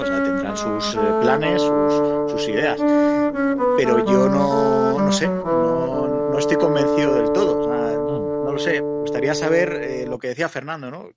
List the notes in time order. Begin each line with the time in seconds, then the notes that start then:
0.00 C#4
0.47 G#3
0.94 A3
1.41 D3
2.77 D4
3.33 C#4
3.57 B3
3.83 A3
4.04 G3
4.48 A3
4.95 G3
5.22 F#3
5.43 E3
5.90 D3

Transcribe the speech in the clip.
O sea, tendrán sus planes, sus, sus ideas. Pero yo no, no sé, no, no estoy convencido del todo. O sea, Mm. no lo sé. Me gustaría saber eh, lo que decía Fernando, ¿no?